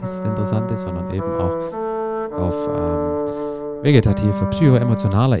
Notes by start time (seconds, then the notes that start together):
0.00 F#3
1.16 E3
1.71 A3
2.30 D3
4.04 G3